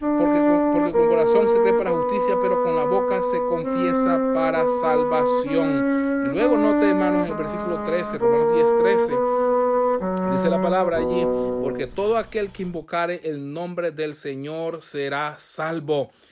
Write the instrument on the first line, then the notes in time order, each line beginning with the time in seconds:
bassoon
0.00 D4
0.92 A#3
1.83 B3
3.62 C4
4.53 B3
5.43 C#4
6.38 D4
7.27 G#3
8.19 A#3
9.08 B3
10.00 F#3
10.93 B2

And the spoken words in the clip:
porque con, corazón se cree para justicia, pero con la boca se confiesa para salvación. Y luego note, hermanos, en el versículo 13, Romanos 10, 13, dice la palabra allí, porque todo aquel que invocare el nombre del Señor será salvo.